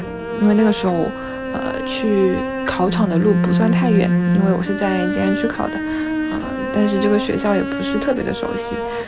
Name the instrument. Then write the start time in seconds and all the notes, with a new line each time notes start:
cello
0.00 A#3
0.89 C4
2.87 F3
4.64 D4
5.55 D#4
6.41 C4
7.29 C#4
8.17 A#3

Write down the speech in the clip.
因为那个时候呃去考场的路不算太远，因为我是在静安区考的，啊、但是这个学校也不是特别的熟悉。